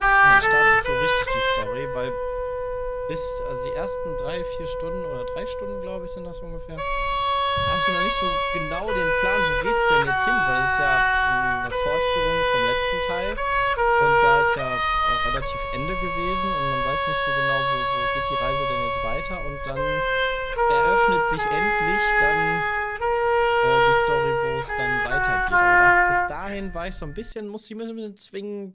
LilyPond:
\new Staff \with { instrumentName = "oboe" } { \time 4/4 \tempo 4 = 73 g'8 a'8 b'8 c''8 b'2~ | b'1~ | b'16 cis''2~ cis''8 b'4 ais'16~ | ais'16 fis'2 b'4.~ b'16~ |
b'16 cis''8 ais'4 dis''4 cis''4~ cis''16~ | cis''1 | c''4 ais'4 gis'2 | ais'2 gis'8 fis'8 f'4 | }